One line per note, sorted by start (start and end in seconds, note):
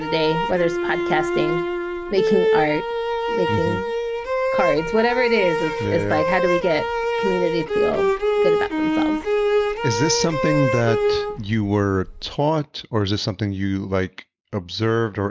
0.00 0.53 A#4
0.56 2.14 F4
2.15 2.67 A4
2.67 4.25 A#4
4.25 4.76 C5
4.76 6.07 A#4
6.10 6.61 C5
6.61 7.67 A#4
7.67 7.94 G#4
7.95 8.20 G4
8.20 8.70 G#4
8.70 9.23 D#4
9.24 9.76 G#4
9.76 10.29 A#4
10.30 10.83 C5
10.84 11.37 G#4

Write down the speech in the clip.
the day, whether it's podcasting, making art, making mm-hmm. cards, whatever it is, it's, yeah. it's like, how do we get community feel good about themselves? Is this something that you were taught, or is this something you like observed or